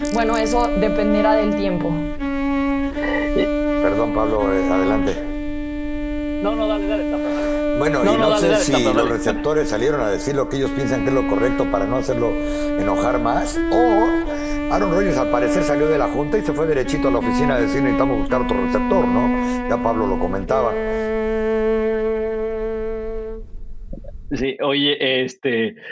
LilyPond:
\new Staff \with { instrumentName = "viola" } { \time 4/4 \tempo 4 = 82 d'2. cis'4 | d'2 cis'4 d'4~ | d'1~ | d'2~ d'8 cis'4.~ |
cis'8 d'2 e'4 d'8~ | d'2. cis'8 b8 | cis'4 b2. | a1 | }